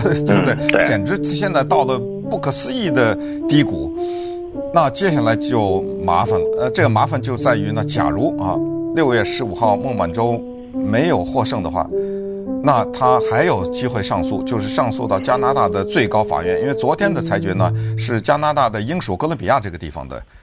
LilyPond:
\new Staff \with { instrumentName = "tuba" } { \time 4/4 \tempo 4 = 106 d4 d'4 d4 g4 | cis'4 d'4 e'4 f'4 | cis'4 d'4 g4 a4 | a,4 d4 d'4 e'4 |
f'4 b2 c'4~ | c'4 g4 c'8 b8 a4 | b4 c'2 gis4~ | gis4 a4 e4 a,4 | }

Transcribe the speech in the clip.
对不对？嗯，对，简直现在到了不可思议的低谷。那接下来就麻烦了，呃，这个麻烦就在于呢，假如啊，六月十五号孟晚舟。没有获胜的话，那他还有机会上诉，就是上诉到加拿大的最高法院。因为昨天的裁决呢，是加拿大的英属哥伦比亚这个地方的